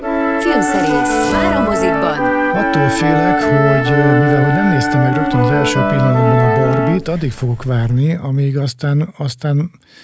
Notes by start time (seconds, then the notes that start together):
0.00 C#4 E4 A4 E5
0.43 D4 F#5
0.66 C#4
0.88 B3 B4
1.07 A3
1.29 G3 E5
1.70 A3 C#4 A4
1.93 D5
2.14 B3 D4 G4 G5
2.53 C#4 E4 A4
2.97 D4 F#5
3.21 D4
3.40 A3 E5
3.61 C#4
3.82 D3 D4 F#5
4.90 D4
5.10 C#4
5.31 B3 B4
5.50 A3
5.73 G3 E5
6.13 A3 C#4 A4
6.37 B3
6.58 C#4